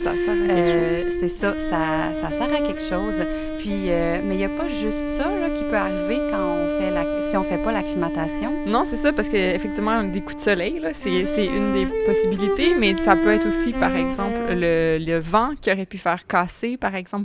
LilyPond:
\new Staff \with { instrumentName = "viola" } { \time 4/4 \tempo 4 = 131 f'2. dis'4~ | dis'4 d'4 dis'2 | d'1~ | d'1~ |
d'1~ | d'1 | c'8 d'8 c'4 a'4 g'8 f'8 | e'2 c'4 ais4 | }